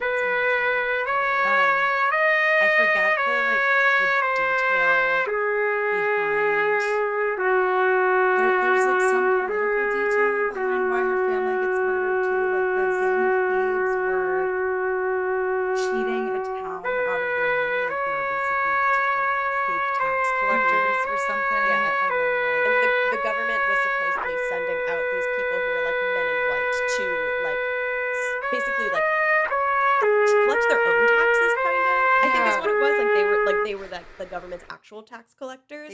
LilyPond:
\new Staff \with { instrumentName = "trumpet" } { \time 4/4 \tempo 4 = 57 b'4 cis''4 dis''4 cis''4 | c''4 gis'2 fis'4~ | fis'4 gis'4 fis'2~ | fis'1 |
b'4 cis''2 c''4 | cis''4 b'4 cis''4 b'4~ | b'2. cis''8 dis''8 | cis''8 gis'8 ais'4 c''4 gis'4 | }